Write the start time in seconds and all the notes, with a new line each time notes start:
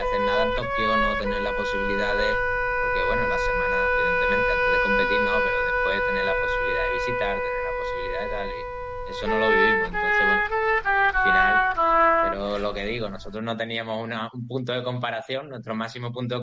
0.00 B4
0.61 C#5
1.24 B4
9.25 A4
9.93 G#4
10.50 A4
10.84 G4
11.12 F#4
11.75 E4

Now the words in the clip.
hacer nada en Tokio, no tener la posibilidad de, porque bueno, la semana, evidentemente, antes de competir no, pero después tener la posibilidad de visitar, tener la posibilidad de tal, y eso no lo vivimos. Entonces, bueno, al final pero lo que digo, nosotros no teníamos un punto de comparación, nuestro máximo punto de